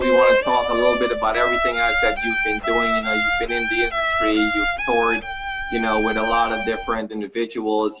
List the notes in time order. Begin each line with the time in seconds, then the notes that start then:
0.01 C5
0.42 D5
1.34 E5
1.73 F5
2.16 G5
2.63 E5
3.02 F5
3.48 G5
3.90 E5
4.35 F5
4.77 G#5
5.21 G5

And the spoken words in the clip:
We want to talk a little bit about everything else that you've been doing. You know, you've been in the industry, you've toured, you know, with a lot of different individuals.